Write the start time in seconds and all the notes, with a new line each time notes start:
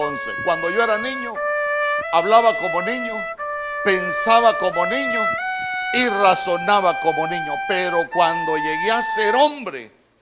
0.00 C#5
1.35 D5
2.01 E5
3.38 D5
4.72 E5
5.37 F#5
6.06 G5
8.11 A5